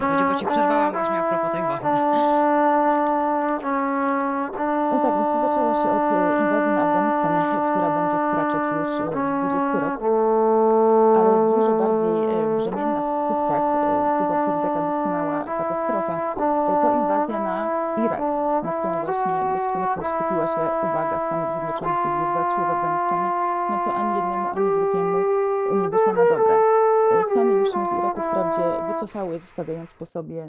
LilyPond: \new Staff \with { instrumentName = "trombone" } { \time 4/4 \tempo 4 = 66 cis'8 d'8 e'4 d'2 | cis'4 d'2.~ | d'2 cis'4 a4~ | a2 d'2~ |
d'4 e'4 d'4 e'4 | d'8 e'8 fis'4 e'2 | f'2. g'4~ | g'8 a'16 ais'16 a'4 g'8 f'8 e'4 | }